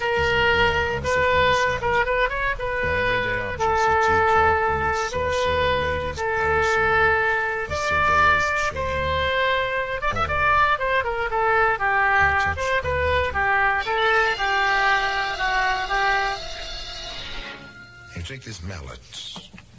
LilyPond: \new Staff \with { instrumentName = "oboe" } { \time 4/4 \tempo 4 = 117 ais'2 b'4. ais'8 | b'8 cis''8 b'2 a'4~ | a'2 b'2 | a'2. d''4~ |
d''4 c''2~ c''8 d''16 e''16 | d''4 c''8 ais'8 a'4 g'4~ | g'8 c''8 b'4 g'4 a'4 | g'2 fis'4 g'4 | }